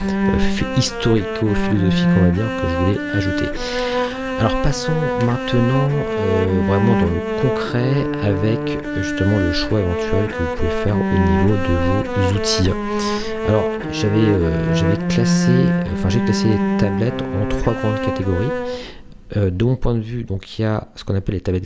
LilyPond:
\new Staff \with { instrumentName = "cello" } { \time 4/4 \tempo 4 = 102 g4 c'8 ais8 a8 g8 f4 | c'4 d'4 b4 c'4 | b4 c'4 a4 g4 | a4 d2 d'4~ |
d'8 a4 b8 a8 g4 c'8~ | c'8 b8 a8 gis4 a4 dis8~ | dis8 e4 f4. g4~ | g4 c4 c'4 b4 | }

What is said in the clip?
euh, historico-philosophique, on va dire, que je voulais ajouter. Alors passons maintenant vraiment dans le concret avec justement le choix éventuel que vous pouvez faire au niveau de vos outils. Alors j'avais j'avais classé, enfin j'ai classé les tablettes en trois grandes catégories. Euh, de mon point de vue, donc il y a ce qu'on appelle les tablettes